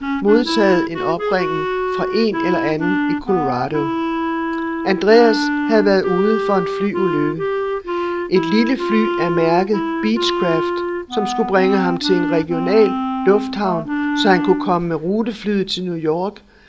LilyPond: \new Staff \with { instrumentName = "clarinet" } { \time 4/4 \tempo 4 = 130 cis'8 d'8 e'4 fis'8 gis'8 fis'4~ | fis'4 e'4 d'4 b4 | e'2. d'4~ | d'4 g'2 f'4 |
g'4 f'4 e'4 f'4~ | f'4 e'4 f'2 | b4 c'4 d'4 c'4~ | c'4. a8 d'2 | }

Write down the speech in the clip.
modtaget en opringning fra en eller anden i Colorado. Andreas havde været ude for en flyulykke. Et lille fly af mærket Beechcraft, som skulle bringe ham til en regional lufthavn, så han kunne komme med ruteflyet til New York,